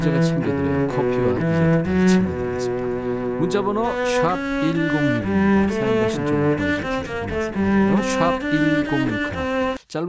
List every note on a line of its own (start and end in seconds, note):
0.00 0.42 E3
0.45 0.89 C#3
0.89 1.35 B2
1.39 1.84 E3
1.85 2.24 F#3
2.24 3.83 B2
3.83 4.29 B3
4.31 4.75 C#4
4.75 5.21 D4
5.24 5.68 G3
5.68 6.13 A3
6.13 6.58 D3
6.58 6.81 D4
6.82 7.05 C4
7.05 7.28 A#3
7.29 7.52 A3
7.55 7.97 G3
7.97 8.41 C4
8.41 8.85 D4
8.85 9.08 D#4
9.09 9.32 D4
9.34 9.77 C4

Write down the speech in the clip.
제가 챙겨드려요. 커피와 디저트까지 챙겨드리겠습니다. 문자번호 샵 1061입니다. 사연과 신청곡 보내실 주소도 맞아요. 샵 1061. 짧은